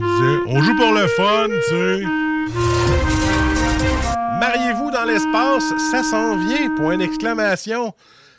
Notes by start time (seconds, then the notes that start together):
0.00 F4
0.52 D#4
1.00 A#4
1.25 G#4
1.48 A#4
2.01 D#4
2.52 F4
3.00 D#4
4.01 A#3
5.01 D#4